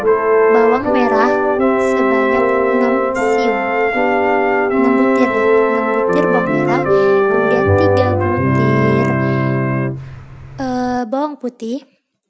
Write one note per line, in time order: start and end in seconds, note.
0.00 0.80 A3
0.00 0.81 E4
0.00 0.78 A4
0.00 0.84 C5
0.82 1.57 B3
0.82 1.58 D4
0.82 3.15 G4
0.82 1.59 D5
1.57 2.35 C4
1.57 3.92 C4
1.57 3.15 E5
2.36 3.14 A#3
3.15 3.93 A3
3.15 3.93 A4
3.15 4.69 F5
3.93 4.71 B3
3.93 4.70 D4
3.93 5.27 G4
4.69 7.23 C4
4.69 5.30 C4
4.69 6.06 E5
5.27 6.07 A3
5.27 6.44 A4
6.07 6.45 F3
6.07 6.46 D5
6.45 6.84 D3
6.45 6.86 F4
6.45 6.66 E5
6.67 6.84 F5
6.84 7.64 G3
6.84 8.02 G4
6.84 8.19 D5
7.27 7.63 A3
7.63 8.37 G2
7.63 8.40 B3
8.04 8.42 F4
8.19 9.95 C5
8.37 9.93 C3
8.37 9.96 G3
8.37 9.98 E4